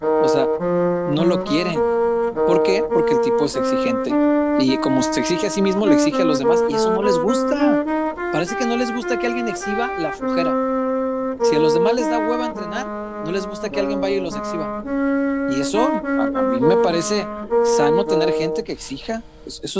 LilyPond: \new Staff \with { instrumentName = "bassoon" } { \time 4/4 \tempo 4 = 103 dis4 f4 fis8 gis8 ais4 | dis4 ais4 c'4 d'4 | dis'2 d'8 c'8 ais8 a8 | b8 c'8 d'8 dis'8 f'8 g'4 f'8~ |
f'8 g'4 c'2 ais8~ | ais8 dis'4 gis2 cis8~ | cis8 gis4 cis'4. dis'8 cis'8 | c'8 ais8 gis4 ais4 dis4 | }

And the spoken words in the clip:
O sea, no lo quieren. ¿Por qué? Porque el tipo es exigente Y como se exige a sí mismo, le exige a los demás y eso no les gusta. Parece que no les gusta que alguien exhiba la flojera. Si a los demás les da hueva entrenar, no les gusta que alguien vaya y los exhiba. Y eso a, mí me parece sano tener gente que exija. Eso